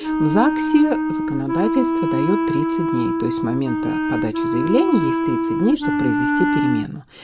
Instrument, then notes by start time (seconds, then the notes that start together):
clarinet
0.00 D#4
1.45 E4
3.61 D#4
4.31 E4
5.78 D4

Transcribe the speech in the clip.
В ЗАГСе законодательство дает 30 дней, то есть с момента подачи заявления есть 30 дней, чтобы произвести перемену.